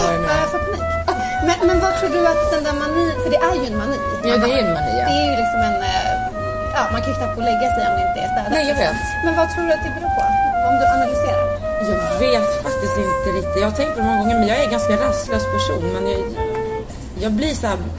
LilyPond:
\new Staff \with { instrumentName = "flute" } { \time 4/4 \tempo 4 = 114 d''4. e''8 fis''4 e''4 | d''4 cis''4 b'4 cis''4 | dis''8 e''8 fis''4 f''4 fis''4 | dis''2 f''4. fis''8 |
gis''2. g''4 | f''4 d''4 dis''4 d''4 | c''4. d''8 dis''8 g''8 f''8 dis''8 | d''4 c''4 ais'4 a'4 | }